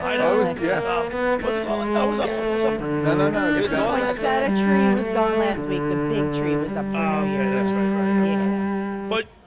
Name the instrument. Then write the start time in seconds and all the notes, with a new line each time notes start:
cello
0.01 B3
0.58 A#3
1.11 B3
1.41 A3
1.66 G#3
2.23 A3
2.79 D3
3.34 D4
3.66 C#4
3.88 B3
4.17 A3
4.46 G3
4.97 A3
5.56 D3
6.66 G3